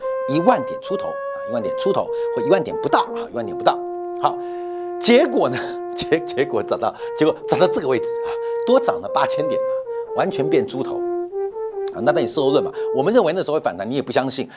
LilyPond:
\new Staff \with { instrumentName = "horn" } { \time 4/4 \tempo 4 = 146 c''2 cis''2 | c''4 ais'4. a'8 ais'8 ais8 | f'1~ | f'1~ |
f'4 ais'4 a'4 ais'4~ | ais'2 c''2 | ais'8 a'8 g'4 f'4. g'8 | a'8 g'8 f'4 g'4 a'4 | }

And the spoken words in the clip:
一万点出头啊，一万点出头或一万点不到啊，一万点不到。好，结果呢？结结果找到，结果找到这个位置啊，多涨了八千点啊，完全变猪头。啊，那等你事后论嘛。我们认为那时候会反弹，你也不相信。